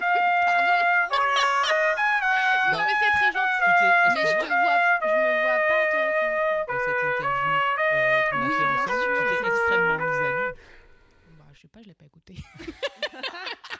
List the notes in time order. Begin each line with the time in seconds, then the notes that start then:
0.00 F5
1.10 C#5
1.67 D#5
1.96 G#5
2.21 F#5
2.77 G#5
3.34 F#5
3.60 F5
4.15 D#5
4.49 F5
5.01 D#5
6.67 B4
7.22 C#5
7.77 D#5
8.31 C#5
8.88 B4
9.43 A#4
9.99 B4